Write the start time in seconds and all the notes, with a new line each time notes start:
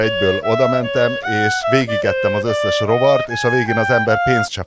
0.01 C#5
0.42 E5
0.82 C#5
1.22 F#5
1.62 E5
1.87 D5
2.03 C5
2.46 D5
2.86 D#5
3.28 G#5
3.66 G5
4.07 F5